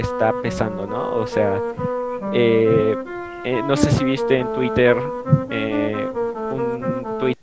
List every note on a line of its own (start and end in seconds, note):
0.00 0.43 B3
0.43 0.86 F#3
0.86 1.30 B3
1.30 1.74 A#3
1.76 2.20 B3
2.20 2.63 G3
2.63 3.05 C4
3.05 3.48 F4
3.51 3.73 E4
3.73 3.95 D4
3.96 4.15 C4
4.15 4.37 A#3
4.38 4.82 A3
4.84 5.24 B3
5.24 5.45 C4
5.48 5.69 C#4
5.69 5.91 D4
5.91 6.13 C4
6.13 6.33 A#3
6.33 6.55 A3
6.56 6.77 A#3
6.81 7.02 C4
7.02 7.33 A3